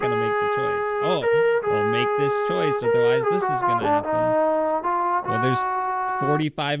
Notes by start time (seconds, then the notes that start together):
0.00 G#4
1.21 A#4
1.62 G#4
2.83 A#4
3.23 G#4
3.41 F#4
3.61 F4
3.83 D4
4.03 D#4
4.83 F4
5.24 F#4